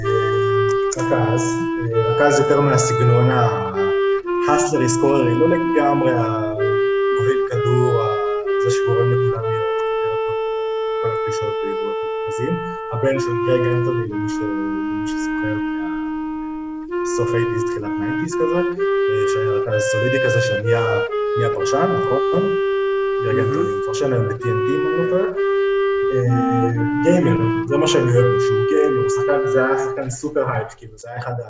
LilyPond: \new Staff \with { instrumentName = "clarinet" } { \time 4/4 \tempo 4 = 64 g'4 e'4 a'2 | g'8 f'8 e'2 g'4 | gis'4 g'4 a'2~ | a'2 f'4 dis'4~ |
dis'2 f'4 dis'8 f'8 | g'4 c''4 ais'8 gis'8 g'4~ | g'2 fis'4 g'4 | c'8 d'8 e'8 f'8 g'2 | }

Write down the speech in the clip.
רכז, רכז יותר מהסגנון ההסלרי סקוררי, לא לגמרי המוביל כדור, זה שגורם לכולם לראות יותר טוב, כל הקלישות הידועות על רכזים. הבן של גרג אנטוני, למי, ש... למי שזוכר מהסוף 80's, תחילת 90's כזה, שהיה רכז סולידי כזה, שנהיה פרשן, נכון? גרג אנטוני מפרשן היום ב-TNT, אם אני לא טועה. gamer, זה מה שאני אוהב בו, שהוא gamer, הוא שחקן, זה היה שחקן super hype, כאילו, זה היה אחד,